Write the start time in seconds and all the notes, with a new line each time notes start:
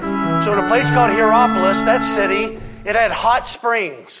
0.00 G3 C#4 E4 E5
0.24 E3
0.50 F#3 D4 A4 F#5
0.78 D3
1.00 A3 E5
1.48 C#4